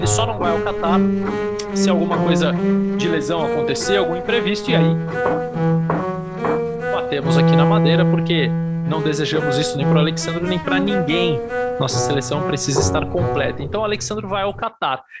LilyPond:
\new Staff \with { instrumentName = "double bass" } { \time 4/4 \tempo 4 = 141 gis,4 gis4 g4 gis4 | g4 f4 g4 gis4 | ais4 b4 gis4 e4 | b4 e4 fis4 ais4 |
b4 e2.~ | e4 gis4 b4 e4 | e'8 dis'8 cis'8 b8 ais4 b4 | b,4 fis4 fis,4 b,4 | }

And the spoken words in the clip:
ele só não vai ao Catar se alguma coisa de lesão acontecer, algum imprevisto, e aí batemos aqui na madeira, porque não desejamos isso nem para o Alexandre nem para ninguém. Nossa seleção precisa estar completa. Então, o Alexandre vai ao Catar.